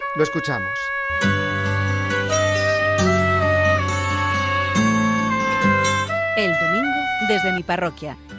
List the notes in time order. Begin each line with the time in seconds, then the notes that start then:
0.00 C#5
2.28 D#5
3.04 E5
3.40 D#5
3.78 C#5
5.30 C5
6.08 E5
6.83 F#5